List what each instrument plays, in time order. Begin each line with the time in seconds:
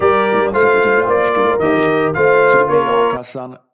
0.00 tuba G3, trombone G4, horn A#4, trumpet D5
0.52 tuba A3, trombone F4, horn C5, trumpet F5
1.06 tuba A#3, trumpet D5
1.35 horn A#4
1.59 tuba D#3, trombone G4, trumpet D#5
2.13 tuba A3, trombone F4, horn C5, trumpet F5
2.67 tuba A#3, horn A#4, trumpet C#5